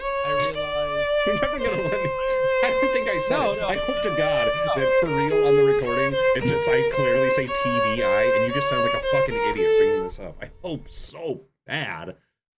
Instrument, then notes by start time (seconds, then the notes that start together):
violin
0.00 C#5
0.54 D5
1.58 C5
3.74 D5
4.78 C5
5.05 A#4
5.30 G#4
5.85 C#5
6.11 C5
6.40 A#4
6.91 C5
7.47 C#5
7.97 C5
8.49 C#5
9.02 C5
9.29 A#4
9.56 A4